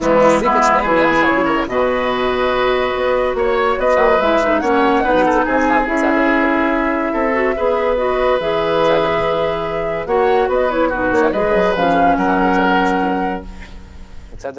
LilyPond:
<<
  \new Staff \with { instrumentName = "flute" } { \time 4/4 \tempo 4 = 143 e'4 b'2 cis''4 | dis''1 | cis''4 dis''4 e''4 fis''4~ | fis''4 gis''4 e''2~ |
e''2. dis''4 | e''1 | fis''4 dis''8 cis''8 b'8 cis''8 dis''4 | f''4 fis''2. | }
  \new Staff \with { instrumentName = "oboe" } { \time 4/4 b4 e'4 gis'4. ais'8 | b'1 | cis''4 b'2 cis''4 | b'8 a'8 gis'2.~ |
gis'4 a'4 b'2~ | b'1 | cis''4 b'4 fis'4 b'4~ | b'4 ais'2. | }
  \new Staff \with { instrumentName = "clarinet" } { \time 4/4 gis4 b4 e'2 | fis'1~ | fis'2 e'8 dis'8 cis'4 | dis'2 e'2~ |
e'4. fis'8 gis'4 fis'4 | gis'1 | fis'4. e'8 dis'4 gis'4 | cis'1 | }
  \new Staff \with { instrumentName = "bassoon" } { \time 4/4 e4 gis4 e4 cis4 | b,2. b4 | ais4 b8 ais8 gis4 ais4 | b4 c'4 cis'2~ |
cis'4 c'4 b2 | e1 | ais4 b4. ais8 gis8 fis8 | f4 fis2. | }
>>